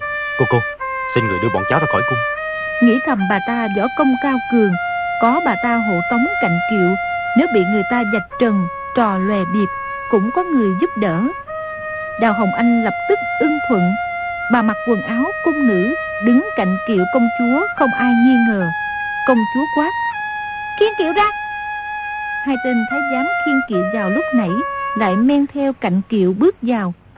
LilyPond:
\new Staff \with { instrumentName = "trumpet" } { \time 4/4 \tempo 4 = 76 d''4 c''4 d''4 dis''4 | g''2 f''2~ | f''2~ f''8 cis''4.~ | cis''2~ cis''8 dis''4 f''8~ |
f''2~ f''8 dis''4.~ | dis''4. f''4 g''4 gis''8~ | gis''8 ais''4 gis''2~ gis''8~ | gis''8 fis''8 f''4 dis''4 cis''4 | }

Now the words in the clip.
Cô cô, xin người đưa bọn cháu ra khỏi cung. Nghĩ thầm bà ta võ công cao cường, có bà ta hộ tống cạnh kiệu, nếu bị người ta dạch trần, trò lòe biệp, cũng có người giúp đỡ. Đào Hồng Anh lập tức ưng thuận. Bà mặc quần áo cung nữ, đứng cạnh kiệu công chúa không ai nghi ngờ. Công chúa quát. Khiên kiệu ra! Hai tên thái giám khiên kiệu vào lúc nãy, lại men theo cạnh kiệu bước vào.